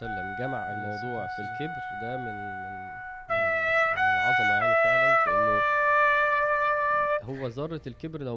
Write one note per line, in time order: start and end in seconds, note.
0.00 3.29 F#5
3.29 3.95 E5
3.96 4.61 F#5
4.61 5.26 E5
5.26 7.24 D5